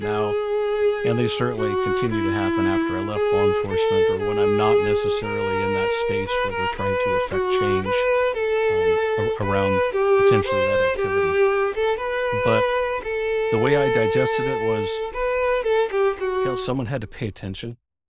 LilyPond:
\new Staff \with { instrumentName = "violin" } { \time 4/4 \tempo 4 = 115 gis'2. fis'4 | e'2 gis'4 a'4 | gis'2 ais'2 | b'8 ais'8 b'4 fis'4 b'4 |
a'2 b'4 g'4 | c''4 g'4. a'8 b'4~ | b'4 a'2.~ | a'4 b'4 a'8 g'8 fis'4 | }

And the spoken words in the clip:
now. And they certainly continue to happen after I left law enforcement or when I'm not necessarily in that space where we're trying to affect change um, around potentially that activity. But the way I digested it was, you know, someone had to pay attention,